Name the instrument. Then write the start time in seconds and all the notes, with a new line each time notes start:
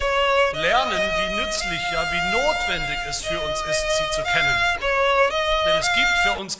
violin
0.00 C#5
0.53 D#5
1.60 F5
3.23 D#5
4.24 F5
4.81 C#5
5.30 D#5
5.82 F5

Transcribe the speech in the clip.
lernen, wie nützlich, ja, wie notwendig es für uns ist, sie zu kennen denn es gibt für uns